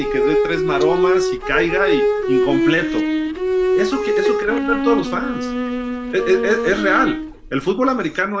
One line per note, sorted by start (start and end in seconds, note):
0.00 0.53 G#4
0.53 1.37 F#4
1.41 1.52 G#4
1.52 1.66 A4
1.67 2.22 G#4
2.22 2.49 F#4
2.49 2.76 E4
2.76 3.32 D#4
3.36 3.91 F#4
3.91 4.47 G#4
4.47 5.03 C#4
5.03 6.15 B3
6.16 6.71 A#3
6.71 7.27 D#4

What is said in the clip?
y que dé tres maromas y caiga y incompleto. Eso, eso queremos ver todos los fans es, real. El fútbol americano